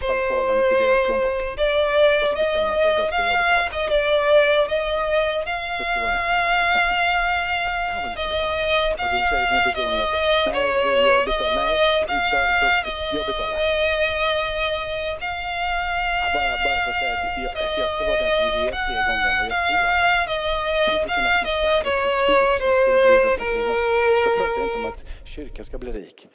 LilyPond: \new Staff \with { instrumentName = "violin" } { \time 4/4 \tempo 4 = 77 c''2 d''4 dis''4 | f''8. dis''16 d''4 dis''4 f''4~ | f''2~ f''8 dis''4 f''8~ | f''8 dis''4 cis''4 dis''4 f''8~ |
f''8 dis''2. f''8~ | f''2~ f''8 dis''4. | fis''4 f''4 dis''4 f''8 dis''8 | cis''4 c''4 ais'2 | }